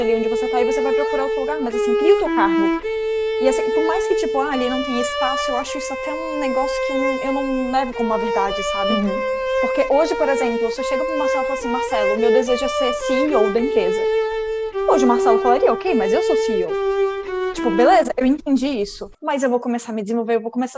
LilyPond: \new Staff \with { instrumentName = "violin" } { \time 4/4 \tempo 4 = 106 a'2. gis'4 | e'4 a'2. | d''2 c''2~ | c''2 ais'4 d''4 |
c''4. ais'4. c''4~ | c''8 ais'8 c''8 a'8 d''4 c''8 g'8 | a'2 g'2 | a'4. g'4 fis'8 e'4 | }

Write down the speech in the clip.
ali onde você tá e você vai procurar outro lugar. Mas, assim, cria o teu cargo. E, assim, por mais que, tipo, ah, ali não tem espaço, eu acho isso até um negócio que eu não, eu não levo como uma verdade, sabe? Uhum. Porque hoje, por exemplo, se eu chego pro Marcelo e falo assim, Marcelo, o meu desejo é ser CEO da empresa. Hoje o Marcelo falaria, ok, mas eu sou CEO. Tipo, beleza, eu entendi isso, mas eu vou começar a me desenvolver, eu vou começar